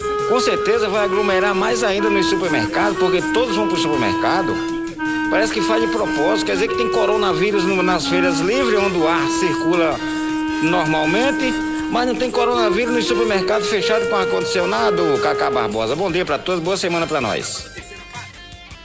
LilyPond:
\new Staff \with { instrumentName = "clarinet" } { \time 4/4 \tempo 4 = 122 gis'2 fis'2 | e'4 dis'8 e'8 fis'8 dis'8 e'4~ | e'2 dis'4~ dis'16 e'8.~ | e'16 dis'4 cis'16 fis'4.~ fis'16 e'8 dis'16~ |
dis'16 cis'4 fis'4 e'4.~ e'16~ | e'16 dis'2.~ dis'8.~ | dis'4 gis'8 f'8 dis'8 f'8 fis'8 gis'8 | ais'2 gis'2 | }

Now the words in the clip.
com certeza vai aglomerar mais ainda no supermercado, porque todos vão para o supermercado. Parece que faz de propósito, quer dizer que tem coronavírus nas feiras livres, onde o ar circula normalmente mas não tem coronavírus nos supermercados fechados com ar-condicionado, Cacá Barbosa. Bom dia para todos, boa semana para nós.